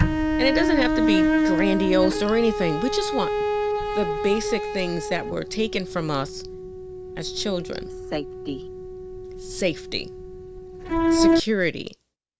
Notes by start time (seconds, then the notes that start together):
0.00 D#4
2.12 G#4
5.30 F#4
10.88 E4